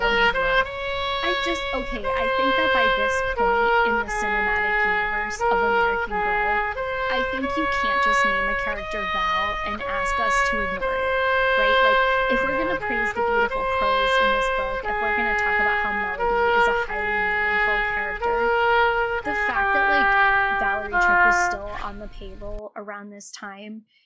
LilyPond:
\new Staff \with { instrumentName = "oboe" } { \time 4/4 \tempo 4 = 89 ais'8 c''8 cis''2 c''4~ | c''4 ais'4 gis'2 | ais'4 gis'4 c''4 cis''4~ | cis''4 dis''4. cis''4. |
c''2. gis'8 ais'8 | c''2 gis'2 | ais'4 gis'2 ais'4~ | ais'8 gis'8 g'2 f'4 | }